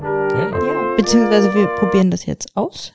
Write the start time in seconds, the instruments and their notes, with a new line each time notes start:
0.00 tuba G3, trombone D4, horn G4, trumpet A#4
0.51 tuba A3, trombone C4, horn F4, trumpet C5
1.02 tuba A#3, trombone A#3, trumpet D5
1.54 trombone F4, horn A#4